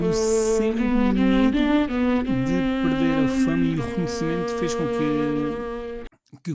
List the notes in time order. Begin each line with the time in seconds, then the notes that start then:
0.00 A3
0.78 B3
1.16 C4
1.53 D4
1.88 B3
2.25 C4
3.77 A#3